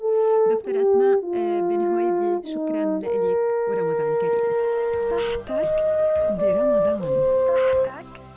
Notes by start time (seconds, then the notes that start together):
0.00 A4
0.64 G4
1.21 F4
2.44 D#4
3.02 A#4
5.47 D#5
6.38 D5
6.99 C5